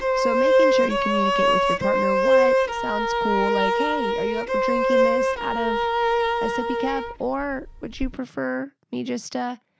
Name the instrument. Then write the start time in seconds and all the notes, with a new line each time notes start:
violin
0.00 C5
0.90 C#5
1.80 C5
2.67 A#4
4.47 C5
5.36 A#4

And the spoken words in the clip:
So making sure you communicate with your partner what sounds cool like, "Hey, are you up for drinking this out of a sippy cup or would you prefer me just uh,